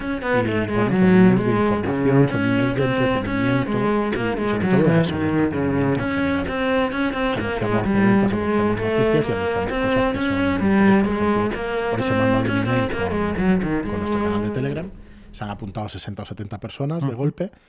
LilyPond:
\new Staff \with { instrumentName = "cello" } { \time 4/4 \tempo 4 = 130 cis'8 b8 a8 gis8 fis4 gis4 | cis4 cis'4 c'4 cis'4 | gis4 ais8 gis8 fis8 e8 dis4 | cis4 cis'4 c'4 cis'8 c'8 |
ais8 gis8 g4 gis4 a4 | ais4 c'4 cis'4 g4 | gis4 ais4 c'4 cis'8 c'8 | ais8 gis8 fis8 dis8 gis2 | }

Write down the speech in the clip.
Y bueno, son emails de información, son emails de entretenimiento y, sobre todo eso, de entretenimiento en general. Anunciamos preventas, anunciamos noticias y anunciamos cosas que son de interés. Por ejemplo, hoy se ha mandado un email con, con nuestro canal de Telegram. Se han apuntado 60 o 70 personas de golpe.